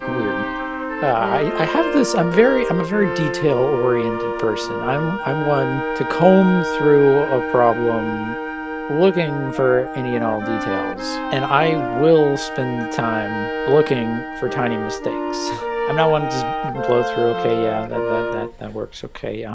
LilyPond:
<<
  \new Staff \with { instrumentName = "flute" } { \time 4/4 \tempo 4 = 104 c''2 dis''4 d''4 | c''2 d''2~ | d''4 g''2.~ | g''1~ |
g''8 f''8 g''2 gis''8 g''8 | f''4 g''2.~ | g''2 ais''4. a''8 | g''4 f''2 d''4 | }
  \new Staff \with { instrumentName = "oboe" } { \time 4/4 g'4. a'8 ais'8 c''4 ais'8~ | ais'4 a'4 ais'2~ | ais'1~ | ais'1~ |
ais'2 d''4 c''4~ | c''8 ais'2.~ ais'8~ | ais'2. d''4 | dis''4 c''2 ais'4 | }
  \new Staff \with { instrumentName = "clarinet" } { \time 4/4 dis'2 g'8 f'4. | g'4 f'2.~ | f'4 dis'2.~ | dis'1~ |
dis'2 d'4 dis'4 | f'4 dis'2.~ | dis'4 g'4 f'4 ais'4~ | ais'4 c''4 a'4 f'4 | }
  \new Staff \with { instrumentName = "bassoon" } { \time 4/4 c4 c'4 g8 a8 ais4 | dis4 f4 ais2 | ais,4 dis2.~ | dis1 |
dis'4. d'8 c'8 b8 c'4 | d'4 dis'2 dis4~ | dis4 dis'4 d'4 ais4 | dis'4 a4 f4 ais4 | }
>>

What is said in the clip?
weird. Uh, I I have this. I'm very I'm a very detail oriented person. I'm I'm one to comb through a problem looking for any and all details, and I will spend the time looking for tiny mistakes. I'm not one to just blow through. Okay, yeah, that that that that works. Okay, uh